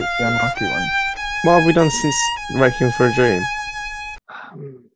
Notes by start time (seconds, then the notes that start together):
0.00 F5
0.55 G5
1.16 G#5
1.78 A#5
2.36 G#5